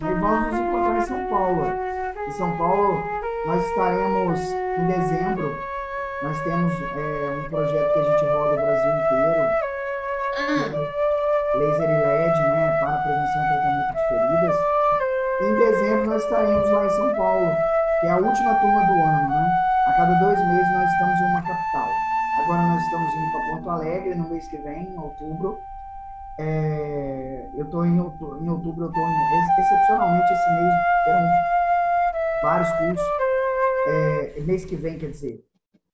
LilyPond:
\new Staff \with { instrumentName = "flute" } { \time 4/4 \tempo 4 = 56 dis'8 f'8 fis'4 gis'4 ais'4 | fis'4 cis''2 d''4 | e''4 cis''4 d''4 e''4 | fis''4 e''8 d''8 c''4 d''4 |
e''4 g''4 fis''4 g''4 | a''2 g''2~ | g''2. a''8 g''8 | f''2 e''8. d''16 c''4 | }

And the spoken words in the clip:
Né? E vamos nos encontrar em São Paulo. Em São Paulo, nós estaremos em dezembro, nós temos é, um projeto que a gente roda o Brasil inteiro, ah laser e LED, né, para prevenção e tratamento de feridas. Em dezembro nós estaremos lá em São Paulo, que é a última turma do ano, né? A cada dois meses nós estamos em uma capital. Agora nós estamos indo para Porto Alegre no mês que vem, em outubro. É, eu estou em outubro, em outubro eu estou excepcionalmente esse mês terão vários cursos. É, mês que vem, quer dizer,